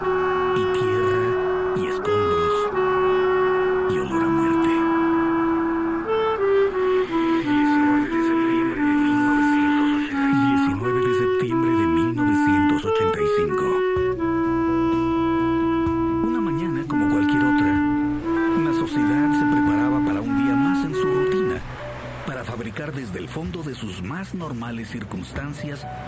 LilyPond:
\new Staff \with { instrumentName = "clarinet" } { \time 4/4 \tempo 4 = 89 fis'2. gis'4 | fis'2 e'2~ | e'4 a'8 g'8 fis'8 e'8 d'4 | e'4 d'2 cis'4 |
fis'4 e'4 d'4 a'8 gis'8 | fis'4 e'2.~ | e'4 d'2 e'4 | d'2 cis'4 fis'4 | }